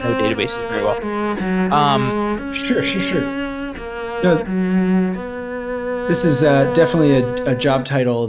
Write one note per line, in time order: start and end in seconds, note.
0.00 0.33 C4
0.33 1.01 A#3
1.01 1.35 G#3
1.39 1.70 F#3
1.70 2.38 G#3
2.38 3.74 C#4
3.77 4.45 A#3
4.46 5.14 F#3
5.14 7.84 B3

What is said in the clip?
know databases very well. Um, sure, sure, sure. No, this is uh, definitely a, a, job title